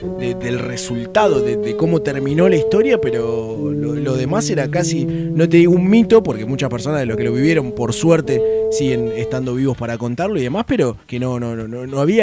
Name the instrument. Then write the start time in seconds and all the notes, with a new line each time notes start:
tuba
0.01 F#3
1.16 G#3
2.37 A3
3.54 D3
4.72 E3
5.86 F#3
7.06 G#3
8.25 A3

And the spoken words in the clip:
de- del resultado, de, de cómo terminó la historia, pero lo, lo demás era casi, no te digo un mito, porque muchas personas de los que lo vivieron, por suerte, siguen estando vivos para contarlo y demás, pero que no, no, no, no, no había